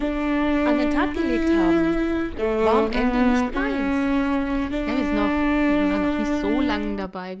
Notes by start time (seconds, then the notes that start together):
0.00 D4
1.15 E4
2.37 A3
2.91 B3
3.53 C#4
4.71 D4